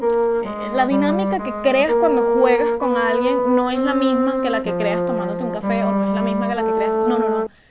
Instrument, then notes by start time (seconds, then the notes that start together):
bassoon
0.00 A#3
0.43 G#3
0.89 G3
1.37 G#3
1.87 A#3
2.78 B3
3.73 C4
4.64 F3
5.62 G3
6.54 A3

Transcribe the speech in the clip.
eh, la dinámica que creas cuando juegas con alguien no es la misma que la que creas tomándote un café o no es la misma que la que creas, no, no, no.